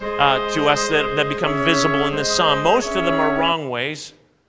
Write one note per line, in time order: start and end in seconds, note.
0.00 1.41 G#3
0.00 3.52 G#4
0.00 1.41 C5
0.00 1.41 D#5
1.41 2.12 C#4
1.41 2.12 C#5
1.41 2.12 E5
2.12 2.83 G#3
2.12 2.80 C5
2.12 2.82 D#5
2.80 3.52 C#4
2.80 3.50 C#5
2.80 3.52 E5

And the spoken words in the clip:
uh, to us that, that become visible in this psalm. Most of them are wrong ways